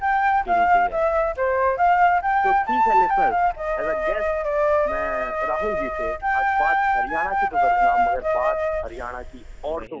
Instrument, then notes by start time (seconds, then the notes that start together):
flute
0.00 G5
0.46 F5
0.90 E5
1.36 C5
1.77 F5
2.21 G5
2.66 A5
3.09 G5
3.31 F5
3.56 D#5
4.44 D5
4.86 D#5
6.21 G5
7.07 G#5
7.29 G5
7.52 F5
8.21 D#5